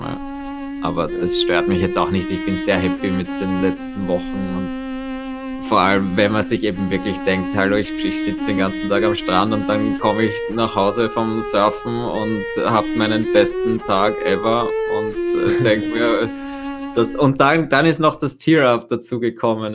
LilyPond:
\new Staff \with { instrumentName = "viola" } { \time 4/4 \tempo 4 = 111 cis'2 f'2 | dis'4 cis'8 c'8 cis'4 c'4~ | c'1~ | c'8 cis'2 dis'4 cis'8 |
dis'8 f'8 dis'8 cis'4 ais'4 gis'8~ | gis'2~ gis'8 ais'4 dis'8~ | dis'8 f'8 fis'8 gis'4. a'4 | f'4 dis'4 cis'2 | }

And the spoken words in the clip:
Ja. Aber ja. das stört mich jetzt auch nicht. Ich bin sehr happy mit den letzten Wochen und vor allem, wenn man sich eben wirklich denkt, hallo, ich, ich sitze den ganzen Tag am Strand und dann komme ich nach Hause vom Surfen und habe meinen besten Tag ever und äh, denke mir, das, und dann, dann ist noch das Tier-Up dazu gekommen.